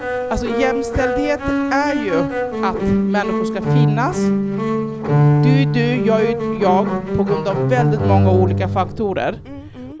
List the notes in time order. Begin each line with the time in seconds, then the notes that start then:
0.00 B3
0.48 A#3
0.97 B3
1.39 C#4
1.85 D4
2.07 C#4
2.30 B3
2.51 A3
2.78 G3
3.22 A3
3.64 D3
4.13 G3
4.57 A3
5.08 D3
5.94 G3
6.17 A#3
6.38 A3
6.63 G3
6.88 F#3
7.05 G3
7.29 D#3
7.54 C3
7.76 D3
7.98 G2